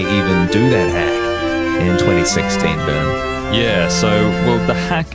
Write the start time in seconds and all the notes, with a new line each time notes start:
0.00 D4 G4 C5 G5
0.24 A#4
0.47 F4 A4 A5
0.68 C4
0.90 A#3 D5 G5
1.39 C4 E4
1.62 C5
1.83 D4 F4 F5
2.29 G3 G4 B4
2.75 C4 C5 E5
3.22 C3
3.42 F5
3.67 F3 A4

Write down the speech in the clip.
even do that hack in 2016, Bern? Yeah, so, well, the hack